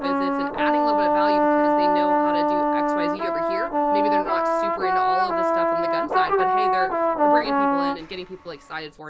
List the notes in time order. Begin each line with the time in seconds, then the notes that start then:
0.00 C#4
0.57 D4
3.18 E4
3.71 D4
4.27 E4
4.81 F#4
5.29 E4
6.13 F#4
6.29 G4
6.38 F#4
6.90 E4
7.17 D4
7.44 C#4